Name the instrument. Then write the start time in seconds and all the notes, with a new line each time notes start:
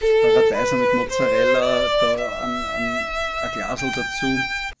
violin
0.01 A4
0.52 B4
1.09 C5
1.62 D5
2.17 E5
3.77 G5